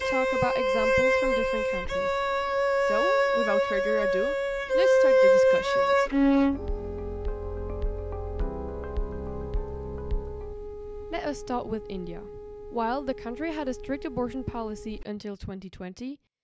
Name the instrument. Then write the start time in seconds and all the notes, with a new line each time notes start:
violin
0.00 C5
1.88 C#5
4.69 C5
5.62 C#5
6.11 C#4
6.56 G#4